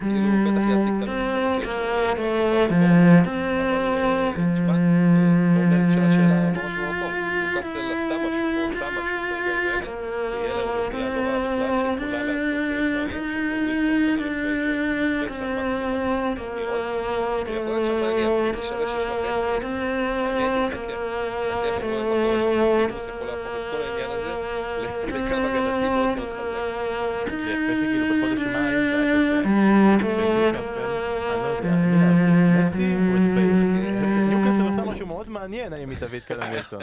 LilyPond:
\new Staff \with { instrumentName = "cello" } { \time 4/4 \tempo 4 = 55 g4 c'8 ais8 a8 f8 c'4 | f2 f'4 e'4 | f'4 ais4 c'4 d'4 | dis'4 d'4 c'4 ais4 |
a4 ais4 c'4 ais4 | a4 ais2 c'4 | ais4 dis'4 d'4 g8 a8 | ais4 f4 fis4 g4 | }